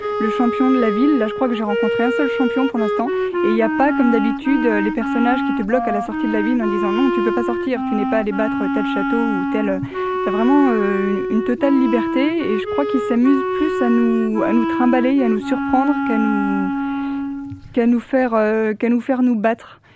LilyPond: \new Staff \with { instrumentName = "clarinet" } { \time 4/4 \tempo 4 = 109 gis'2. ais'4~ | ais'4 gis'8 fis'8 f'8 dis'8 cis'4 | dis'4 cis'4~ cis'16 ais8. dis'4 | f'2 c'4 cis'4~ |
cis'2 fis'2~ | fis'4 e'4. fis'8 gis'4 | fis'2 e'4. fis'8 | cis'1 | }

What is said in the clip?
le champion de la ville. Là, je crois que j'ai rencontré un seul champion pour l'instant. Et il n'y a pas, comme d'habitude, euh, les personnages qui te bloquent à la sortie de la ville en disant non, tu peux pas sortir, tu n'es pas allé battre tel château ou tel. T'as vraiment euh, une, une totale liberté et je crois qu'ils s'amusent plus à nous, à nous trimballer à nous surprendre qu'à nous qu'à nous faire euh, qu'à nous faire nous battre.